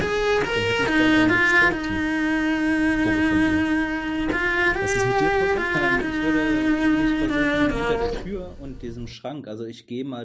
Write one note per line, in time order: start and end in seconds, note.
0.00 0.43 G#4
0.44 0.86 A#4
0.86 1.29 D#4
1.29 1.71 F4
1.71 4.29 D#4
4.31 4.74 F4
4.74 5.57 G4
5.57 6.00 F4
6.00 7.29 D#4
7.29 7.70 D4
7.70 8.13 A#3